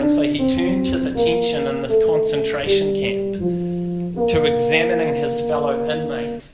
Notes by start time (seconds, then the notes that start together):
0.00 D4
0.39 C4
1.15 A#3
1.88 A3
2.65 G3
3.40 F3
4.16 A#3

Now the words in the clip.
and so he turned his attention in this concentration camp to examining his fellow inmates